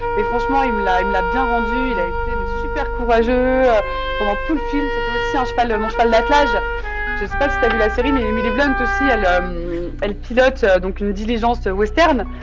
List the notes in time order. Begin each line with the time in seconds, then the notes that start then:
0.00 A#4
3.64 C5
4.54 A#4
5.70 A4
5.92 A#4
6.82 G#4
7.29 G4
8.00 A4
8.20 B4
8.64 G4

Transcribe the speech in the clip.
et franchement, il me l'a, bien rendu. Il a été super courageux euh, pendant tout le film. C'était aussi un cheval, mon cheval d'attelage. Je sais pas si tu as vu la série, mais Emily Blunt aussi, elle, euh, elle pilote donc une diligence western.